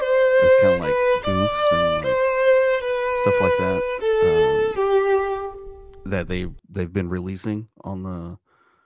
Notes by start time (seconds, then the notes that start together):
0.00 C5
0.82 B4
1.23 D5
2.03 C5
2.81 B4
4.00 A4
4.75 G4